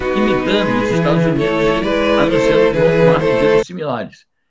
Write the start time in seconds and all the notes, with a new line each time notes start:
0.00 B3 D#4 F#4 B4
0.45 G#3 G#4
0.91 E3 E4
1.36 A3 A4 C#5
1.83 G#3 B4 D5
2.27 A3 A4 C5
2.73 E3 G#4 B4
3.19 A3 A4 C5